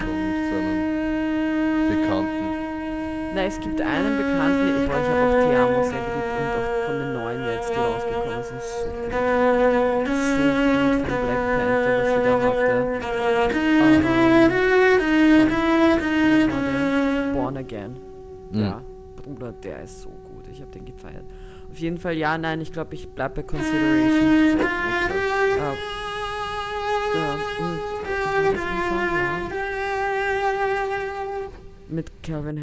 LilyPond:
\new Staff \with { instrumentName = "cello" } { \time 4/4 \tempo 4 = 61 dis'1 | cis'4 b4 ais2~ | ais4~ ais16 b4 cis'4 b8.~ | b4~ b16 ais8 dis'8 e'8 fis'8 dis'8 e'16~ |
e'16 dis'8 cis'4 fis'2~ fis'16~ | fis'1 | dis'4 f'8 g'8 gis'2~ | gis'8 g'8 f'4 g'2 | }